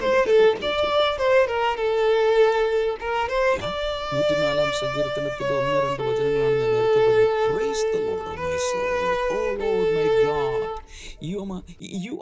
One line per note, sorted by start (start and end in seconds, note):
0.00 0.26 C5
0.26 0.56 A4
0.61 1.18 D5
1.18 1.47 C5
1.47 1.76 A#4
1.76 2.96 A4
3.00 3.28 A#4
3.28 3.58 C5
3.61 5.39 D5
5.39 5.98 C#5
5.98 8.36 A4
8.36 9.56 B4
9.59 10.79 A4